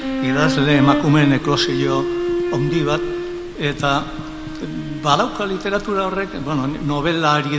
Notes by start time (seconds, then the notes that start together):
0.00 C4
0.69 D4
1.05 D#4
1.42 F4
3.54 D#4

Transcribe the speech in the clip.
idazle emakumeen eklosio handi bat, eta badauka literatura horrek, bueno, novelari